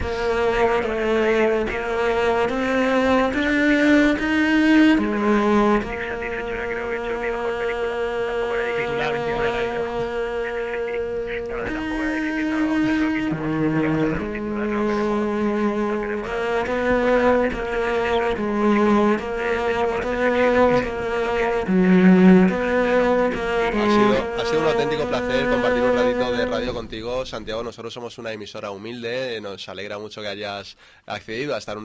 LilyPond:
\new Staff \with { instrumentName = "cello" } { \time 4/4 \tempo 4 = 72 ais4 a4 ais4 c'4 | d'4 dis'4 gis4 ais4~ | ais1~ | ais2 dis'2 |
dis4 gis2~ gis8 ais8 | b4 ais4 gis4 ais4 | b4 ais4 fis4 b4 | ais8 gis8 ais4 b2 | }